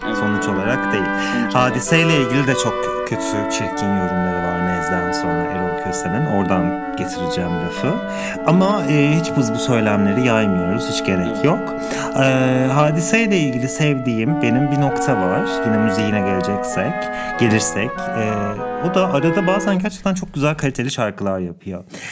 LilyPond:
<<
  \new Staff \with { instrumentName = "flute" } { \time 4/4 \tempo 4 = 97 b'2. e''4 | d''4 e''4 fis''2~ | fis''1~ | fis''8 e''2.~ e''8~ |
e''1~ | e''2. fis''4~ | fis''4 e''4 dis''2 | cis''2 b'2 | }
  \new Staff \with { instrumentName = "oboe" } { \time 4/4 fis'4 g'4. a'8 b'4~ | b'4 a'2.~ | a'2.~ a'8 b'8~ | b'4. a'2~ a'8~ |
a'1~ | a'1 | fis'2. gis'4~ | gis'4 fis'8 e'8 dis'4 gis'4 | }
  \new Staff \with { instrumentName = "clarinet" } { \time 4/4 d'2. g'4 | fis'4 e'4 d'2~ | d'1~ | d'4. cis'2~ cis'8~ |
cis'1~ | cis'2. d'4 | cis'2 b2~ | b4 ais4 b4 e'4 | }
  \new Staff \with { instrumentName = "bassoon" } { \time 4/4 b8 a8 g2 e4 | b4 cis'4 d'2 | d2~ d8 d'8 cis'8 b8 | a8 g4 a2~ a8~ |
a1~ | a2. d'4 | ais2 b4 gis4 | e4 fis4 gis8 fis8 e8 fis8 | }
>>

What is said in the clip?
Evet, Sonuç evet, olarak evet. değil. Sonuç olarak. Hadiseyle ilgili de çok kötü çirkin yorumları var Nez'den sonra Erol Köse'nin. Oradan getireceğim lafı. Ama e, hiç bu, bu söylemleri yaymıyoruz. Hiç gerek Evet. yok. E, hadiseyle ilgili sevdiğim benim bir nokta var. Yine müziğine geleceksek, gelirsek. E, o da arada bazen gerçekten çok güzel kaliteli şarkılar yapıyor.